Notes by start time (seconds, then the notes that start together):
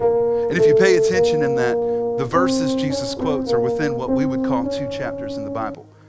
0.00 A#3
0.57 A3
1.13 A#3
2.33 C4
2.89 C#4
3.19 C4
3.46 A#3
4.07 C4
4.62 C#4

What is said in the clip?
And if you pay attention in that, the verses Jesus quotes are within what we would call two chapters in the Bible.